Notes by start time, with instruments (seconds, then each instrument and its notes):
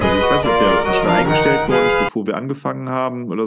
0.00 double bass G#3, trombone G#4, violin B4 D#5
0.22 trombone F#4
0.42 double bass A#3, trombone F4, violin A#4 D5
0.64 double bass G#3
0.84 double bass F#3, trombone F#4, violin D#5
1.04 double bass F3, trombone D4, violin F5
1.27 double bass D#3, trombone D#4, violin F#5
1.67 double bass G#3, trombone G#4, violin B4 F5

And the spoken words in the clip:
Also ich weiß nicht, ob der schon eingestellt worden ist, bevor wir angefangen haben oder